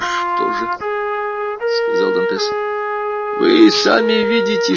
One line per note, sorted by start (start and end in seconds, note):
0.00 0.79 F4
0.79 1.58 G#4
1.60 2.37 A#4
2.37 3.95 G#4
3.95 4.74 A#4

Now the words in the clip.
что же?— сказал Дантес.— Вы сами видите,